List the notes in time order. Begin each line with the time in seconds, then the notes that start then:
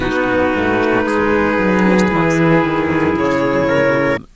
0.00 B3 D#4 F#4 B4
0.54 A3
1.05 G#3 G#4
1.57 F#3
2.09 E3 E4
2.64 D#3
3.15 C#3 C#5
3.67 A#4